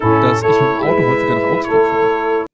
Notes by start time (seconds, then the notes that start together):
0.00 A2 C#4 E4 A4
0.41 A3 E4 A4 C#5
0.79 G#3 B4 E5
1.64 A3 A4 C#5